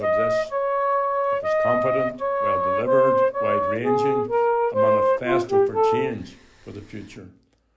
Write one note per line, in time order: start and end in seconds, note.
0.00 0.47 D#5
0.48 1.42 C#5
1.42 2.12 D#5
2.18 2.84 C#5
2.84 3.30 C5
3.30 3.78 C#5
3.79 4.27 G#4
4.27 4.72 A#4
4.72 5.19 C5
5.21 5.45 F4
5.47 5.70 G4
5.70 6.17 A4